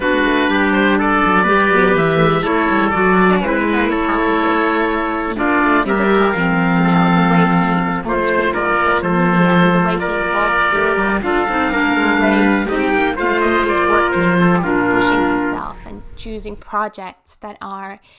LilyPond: <<
  \new Staff \with { instrumentName = "oboe" } { \time 4/4 \tempo 4 = 123 b'4. c''8 d''2 | e''4 cis''4 d''4 b'4 | cis''2. d''4 | e''4 f''2.~ |
f''8 c''4 d''4 c''4.~ | c''8 d''2~ d''8 f''4~ | f''2 dis''16 g''8. f''8 dis''8 | d''4 c''4 ais'2 | }
  \new Staff \with { instrumentName = "trumpet" } { \time 4/4 fis'4 g'4 a'4 b'4~ | b'4 a'2 b'4 | a'2. f'4 | ais'2 a'2~ |
a'8 c''4 ais'4 a'4.~ | a'8 ais'2~ ais'8 a'4 | ais'4 b'4 g'4 c''4~ | c''8 ais'4 a'8 f'2 | }
  \new Staff \with { instrumentName = "clarinet" } { \time 4/4 d'2. g'4~ | g'4 e'4 fis'4 e'4~ | e'2. d'4 | g'4 c'2.~ |
c'8 f'2.~ f'8~ | f'2 g'4 f'8 dis'8 | d'2 dis'4 f'4~ | f'2 d'2 | }
  \new Staff \with { instrumentName = "cello" } { \time 4/4 b8 a8 g4. fis8 g8 fis8 | e4 a8 g8 fis4 gis4 | a2. ais8 a8 | g4 f2.~ |
f8 a4 ais4 f4.~ | f8 ais4. a8 g8 d'8 c'8 | ais8 gis8 g4 c'8 ais8 a4 | ais4 f4 ais,2 | }
>>